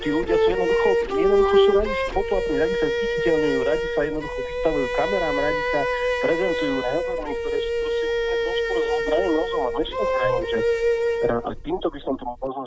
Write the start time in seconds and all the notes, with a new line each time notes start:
0.00 A#4
0.27 A4
0.53 A#4
1.09 G4
1.85 C5
2.13 A#4
4.21 B4
7.25 A#4
9.91 C5
10.42 A#4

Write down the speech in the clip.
tí ľudia sú jednoducho, jednoducho sú radi, sú poplatní, radi sa zviditeľňujú, radi sa jednoducho vystavujú kamerám, radi sa prezentujú názormi, ktoré sú proste úplne v rozpore so zdravým rozumom. Ešte zvrajím, že a týmto by som to možno,